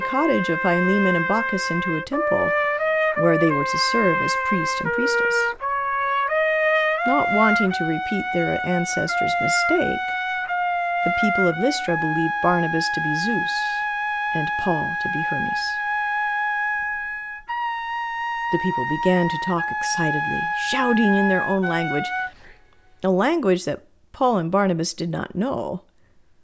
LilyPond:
\new Staff \with { instrumentName = "trumpet" } { \time 4/4 \tempo 4 = 86 c''2. d''4 | dis''8 d''8 c''2 ais'4 | cis''4 dis''4 f''4 fis''4~ | fis''4 f''4 fis''4 f''4~ |
f''8 fis''8 gis''2.~ | gis''1~ | gis''4 ais''2. | gis''2. fis''4 | }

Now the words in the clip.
cottage of Philemon and Baucis into a temple where they were to serve as priest and priestess. Not wanting to repeat their ancestors' mistake, the people of Lystra believed Barnabas to be Zeus and Paul to be Hermes. The people began to talk excitedly, shouting in their own language, a language that Paul and Barnabas did not know.